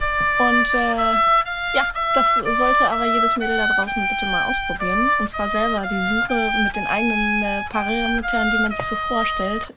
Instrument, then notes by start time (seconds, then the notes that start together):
oboe
0.00 D5
0.97 E5
1.44 F5
1.94 E5
2.44 D5
2.90 E5
3.40 F#5
3.86 G5
4.79 D5
5.32 D#5
5.82 F5
6.29 G5
6.73 G#5
7.73 G5
8.22 F5
8.69 D#5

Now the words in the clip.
Und äh, das sollte aber jedes Mädel da draußen bitte mal ausprobieren. Und zwar selber die Suche mit den eigenen äh, Parametern, die man sich so vorstellt,